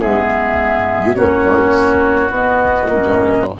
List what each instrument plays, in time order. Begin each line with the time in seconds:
0.00 bassoon G#3, clarinet B3, oboe G#4, flute E5
1.15 bassoon A#3, clarinet C#4, oboe F#4, flute C#5
2.30 bassoon B3, clarinet B3, flute D#5
2.88 bassoon A#3, clarinet C#4